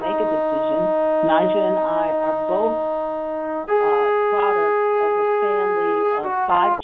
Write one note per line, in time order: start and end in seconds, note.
0.00 3.67 D#4
3.67 6.22 G#4
6.23 6.50 F#4
6.50 6.78 F4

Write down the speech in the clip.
make a decision. Najja and I are both uh, products of a family of five